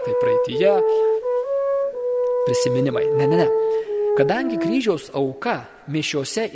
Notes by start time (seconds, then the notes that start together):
0.00 B4
0.51 A4
1.22 B4
1.43 C#5
1.93 B4
2.89 A4
3.85 G#4
4.34 E4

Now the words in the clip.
tai praeitįje, prisiminimai. Ne, ne, ne. Kadangi kryžiaus auka mišiuose